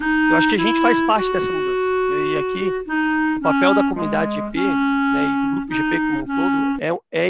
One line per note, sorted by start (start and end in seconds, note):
0.00 0.55 D#4
0.55 1.12 E4
1.15 2.85 F#4
2.85 3.40 D#4
3.40 3.94 C#4
3.94 4.50 G#3
4.53 5.66 C#4
5.67 6.23 D#4
6.24 6.79 C#4